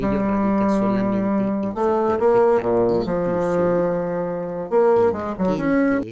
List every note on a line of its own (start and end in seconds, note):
0.01 1.74 G3
1.74 2.18 A3
2.19 2.61 A#3
2.61 3.05 A#2
3.05 4.70 F3
4.70 5.12 A#3
5.12 5.34 G#3
5.38 5.57 F#3
5.57 6.01 C#4